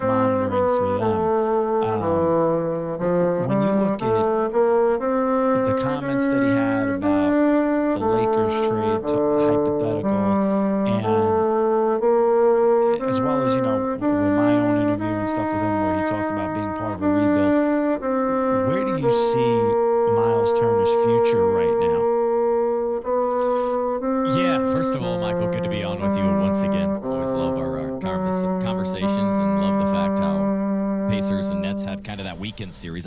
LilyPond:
\new Staff \with { instrumentName = "bassoon" } { \time 4/4 \tempo 4 = 60 c'8 b8 a4 e4 f8 g8 | a8 ais8 c'4 cis'4 d'4 | a4 d4 g4 a4 | ais4 c'4 d'4 dis'4~ |
dis'4 d'4 c'4 ais4~ | ais2. b4 | c'4 f4 g4 c4 | fis4 g2. | }